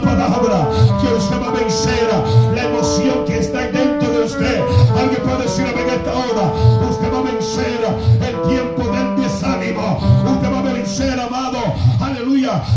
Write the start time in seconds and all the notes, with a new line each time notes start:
0.00 C#4
0.31 B3
0.59 A3
0.86 G3
1.44 A3
2.59 D3
3.71 D4
4.29 C#4
4.56 B3
4.87 A3
5.16 G#3
5.43 F#3
5.72 E3
6.27 A3
8.30 E3
8.84 G3
9.45 F#3
9.99 G3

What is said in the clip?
palabra que usted va a vencer la emoción que está dentro de usted. Alguien puede decirme en esta hora, usted va a vencer el tiempo del desánimo. Usted va a vencer, amado. Aleluya.